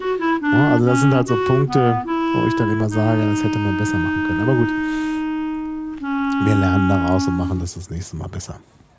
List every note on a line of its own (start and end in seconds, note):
0.00 0.18 F#4
0.18 0.39 E4
0.40 0.81 D4
0.83 1.24 C#4
1.24 1.66 F#4
1.66 2.04 B3
2.04 2.87 E4
2.88 5.98 D#4
5.99 7.64 C#4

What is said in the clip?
Ja, also das sind halt so Punkte, wo ich dann immer sage, das hätte man besser machen können. Aber gut, wir lernen daraus und machen das das nächste Mal besser.